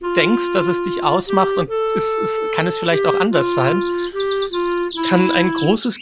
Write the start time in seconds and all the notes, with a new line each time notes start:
0.01 F4
1.26 G4
1.67 A4
2.89 G4
3.29 F4
4.12 G4
4.49 F4
4.94 E4